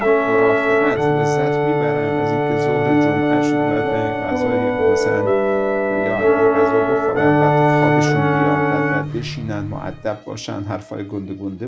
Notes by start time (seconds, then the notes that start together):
0.00 A3 C#4 A4 E5
0.94 D3 D4 F#5
2.86 D4
3.84 C#4
4.29 B3 B4
4.78 A3
5.23 G3 E5
6.18 A3 C#4 A4
7.15 D3 D4 F#5
8.12 C#4